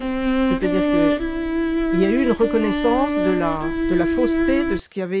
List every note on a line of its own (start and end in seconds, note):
0.00 0.59 C4
0.62 1.19 D4
1.19 2.39 E4
2.39 3.59 D4
3.60 4.79 E4